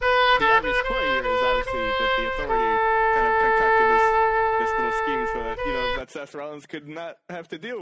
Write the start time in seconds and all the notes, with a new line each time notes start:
0.01 B4
0.40 A4
0.63 B4
0.83 C5
1.22 B4
1.66 C5
2.47 A4
5.57 B4